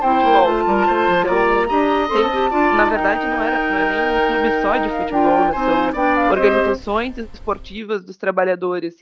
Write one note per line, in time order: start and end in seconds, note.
0.00 0.23 C4
0.00 0.43 E4
0.00 0.62 C5
0.00 0.43 G5
0.24 0.43 A#3
0.43 0.64 A3
0.43 1.67 F4
0.43 1.26 A5
0.66 0.86 G3
0.66 0.86 A#4
0.86 1.08 A3
0.86 1.25 C5
1.08 1.28 F3
1.25 1.70 A#3
1.25 1.67 D5
1.25 2.08 A#5
1.67 2.10 D4
1.67 2.07 G4
1.67 2.50 D#5
2.07 2.51 C4
2.07 2.28 A4
2.07 2.19 C6
2.22 2.93 A5
2.32 2.50 G4
2.50 2.72 D4
2.50 2.91 F4
2.50 2.91 D5
2.72 3.76 D#4
2.93 5.10 D#4
2.93 5.51 A#4
2.93 4.89 G5
3.77 4.67 D#3
4.67 5.09 D#4
4.89 5.10 F5
5.09 5.51 D4
5.09 5.53 F4
5.09 5.51 G5
5.51 5.93 C4
5.51 5.94 D#4
5.51 5.92 C5
5.51 5.92 G#5
5.92 6.35 B3
5.92 6.35 D4
5.92 6.34 D5
5.92 6.15 G5
6.15 6.34 F5
6.34 6.78 C4
6.34 6.76 G4
6.34 6.76 C5
6.34 6.76 D#5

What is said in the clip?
futebol. Então sempre, na verdade, não era, não é nem um clube só de futebol, né? São organizações esportivas dos trabalhadores.